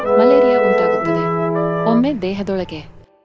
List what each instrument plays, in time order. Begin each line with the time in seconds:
0.00 tuba G#3, trombone B3, horn B4, trumpet E5
0.57 horn A4
1.00 tuba E3, trombone E4, horn G#4
1.54 trumpet D5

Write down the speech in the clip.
ಮಲೇರಿಯಾ ಉಂಟಾಗುತ್ತದೆ. ಒಮ್ಮೆ ದೇಹದೊಳಗೆ